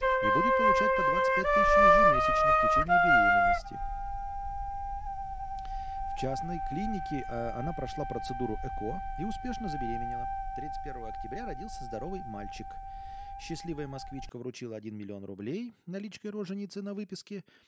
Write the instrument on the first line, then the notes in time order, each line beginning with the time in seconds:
flute
0.01 C5
1.43 D5
2.12 D#5
2.88 F5
3.58 G5